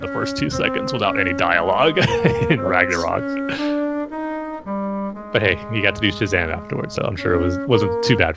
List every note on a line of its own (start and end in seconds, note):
0.00 0.49 C#4
0.51 1.01 C4
1.01 1.52 C#4
1.54 2.05 G#3
2.06 2.55 A#3
2.55 3.06 C4
3.09 3.56 C#4
3.56 4.08 D4
4.10 4.62 D#4
4.65 5.13 G3
5.13 7.17 G#3
7.17 7.68 C#4
7.70 8.21 A#3